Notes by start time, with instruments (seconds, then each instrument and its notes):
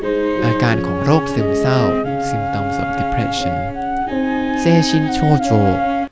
0.00 tuba G#3, viola D#4, saxophone G#4, flute C5
0.36 tuba F#3
0.67 tuba F3, viola C#4, flute C#5
1.01 tuba C#3
1.37 tuba G#3, flute D#5
1.73 viola C4
2.03 tuba C#3, viola C#4, flute F5
3.37 tuba C#4
3.73 flute F#5
4.07 tuba C4, viola D#4, flute G#5
5.06 flute F#5
5.38 tuba C#4, viola C#4, flute F5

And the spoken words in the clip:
อาการของโรคซึมเศร้า symptoms of depression เซชินโชโจ